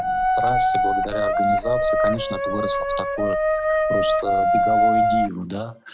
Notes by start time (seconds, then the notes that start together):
0.00 F#5
1.09 D#5
1.33 F5
1.63 D#5
2.16 C#5
3.16 D#5
4.22 F5